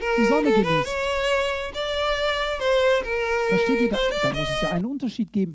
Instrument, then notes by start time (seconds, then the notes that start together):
violin
0.00 A#4
0.44 A4
0.63 B4
0.85 C#5
1.74 D5
2.59 C5
3.04 A#4
3.93 C5
4.11 D5
4.33 D#5